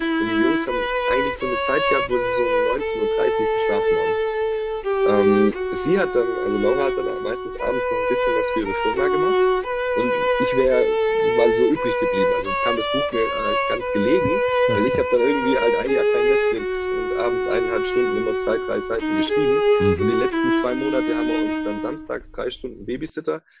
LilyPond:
\new Staff \with { instrumentName = "violin" } { \time 4/4 \tempo 4 = 87 e'4 b'4 cis''4 b'4 | a'2. g'4 | fis'2. b'4~ | b'8 ais'8 fis'4 b'4. a'8~ |
a'4 b'4 cis''8 d''8 cis''4 | b'2 ais'4 gis'4 | fis'2.~ fis'8 dis'8 | gis'4 fis'8 e'8 dis'2 | }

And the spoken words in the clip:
Und die Jungs haben eigentlich so eine Zeit gehabt, wo sie so um 19.30 Uhr geschlafen haben. Ähm, sie hat dann, also Laura hat dann meistens abends noch ein bisschen was für ihre Firma gemacht und ich wäre war so übrig geblieben. Also kam das Buch mir äh, ganz gelegen, weil ich habe dann irgendwie halt ein Jahr kein Netflix und abends eineinhalb Stunden immer zwei, drei Seiten geschrieben. Mhm. Und die letzten zwei Monate haben wir uns dann samstags drei Stunden Babysitter